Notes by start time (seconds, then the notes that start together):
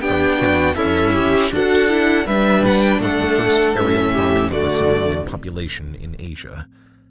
0.00 B3 D4 G4 G5
0.39 F#4
0.74 C#4 E4 A4 E5
1.13 G4
1.51 D4 F#4 A4 F#5
1.89 E4
2.26 G3 D4 B4 E5
2.65 F#5
2.81 G5
2.99 A3 A4 F#5
3.75 A2 C#4 E5
4.12 G4
4.50 D3 A3 F#4 D5